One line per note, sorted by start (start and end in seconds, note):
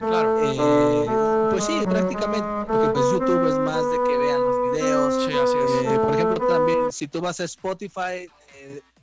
0.00 0.54 A3
0.56 1.05 D3
1.05 1.57 A3
1.57 1.83 G#3
1.84 2.11 F#3
2.12 2.65 G#3
2.67 2.93 A3
2.93 3.19 B3
3.19 3.71 C4
3.71 4.78 B3
4.79 5.30 C4
5.30 5.83 B3
5.84 6.37 A3
6.38 6.90 B3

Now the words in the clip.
Claro. Eh, pues sí, prácticamente, porque pues YouTube es más de que vean los videos. Sí, así es. Eh, por ejemplo, también si tú vas a Spotify, eh,